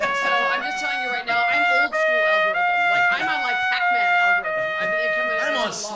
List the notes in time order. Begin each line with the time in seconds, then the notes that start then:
0.00 C#5
0.60 F#5
1.27 F5
1.91 D#5
2.54 F5
3.19 F#5
3.79 F5
4.43 D#5